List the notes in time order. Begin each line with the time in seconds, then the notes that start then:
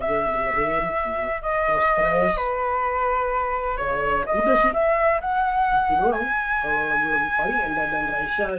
0.00 E5
1.42 D#5
2.36 B4
3.77 C#5
4.25 D#5
4.73 E5
5.20 F#5
6.12 G#5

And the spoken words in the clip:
gue dengerin. Hmm. no stress. Eh, udah sih. Segitu doang. Kalau lagu-lagu paling Enda dan Raisa